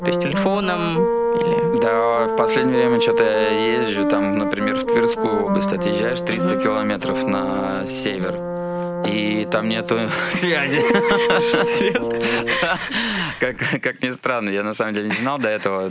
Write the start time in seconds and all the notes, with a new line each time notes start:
0.00 F3
0.32 G3
0.61 G#3
0.93 A#3
2.14 A3
2.72 A#3
3.31 A3
3.94 D4
4.58 C4
4.85 A#3
5.14 A3
5.44 G3
5.75 F3
6.36 C4
6.99 C3
8.17 F3
10.73 A#3
11.95 A#2